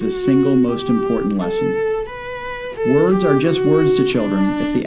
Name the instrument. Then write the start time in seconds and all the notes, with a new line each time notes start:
viola
0.00 F#4
0.67 G4
1.40 A4
2.06 B4
2.76 A4
3.10 G4
3.43 F#4
4.15 D4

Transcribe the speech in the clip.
the single most important lesson. Words are just words to children if the